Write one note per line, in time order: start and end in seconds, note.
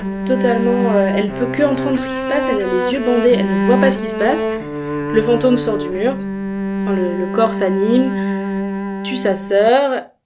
0.00 1.28 G3
1.28 1.94 C3
1.97 2.61 C4
2.61 2.94 B3
2.96 3.29 A3
3.30 3.94 G3
3.94 4.60 A3
4.60 5.92 D3
5.93 9.69 G3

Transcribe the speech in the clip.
totalement. Euh, elle peut que entendre ce qui se passe, elle a les yeux bandés, elle ne voit pas ce qui se passe. Le fantôme sort du mur, enfin, le, le corps s'anime, tue sa sœur,